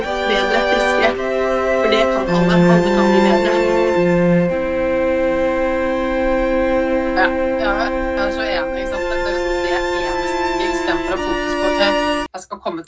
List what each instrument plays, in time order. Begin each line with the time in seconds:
0.00 cello B3, violin D5 G5
0.06 viola G4
1.15 cello C4, violin C5 E5
2.26 cello F3, viola F4, violin A5
2.83 cello G3
3.37 cello A3
3.96 cello F3
4.48 cello C4, viola E4, violin G5
8.91 cello F4, viola F4, violin A5
10.03 cello E4
11.16 cello D4, violin D5 A#5